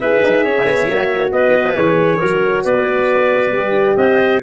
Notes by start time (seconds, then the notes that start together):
0.00 E4 G#4 B4 E5
0.23 D#4
0.43 C#4 C#5
0.67 B3
0.90 A#3 F#4
1.31 B3 B4 D#5
1.75 E3 G#4 C#5
2.18 F#3 F#4 A#4
2.63 B3 B4 D5
3.51 G3 G4
3.96 C4 C5 D#5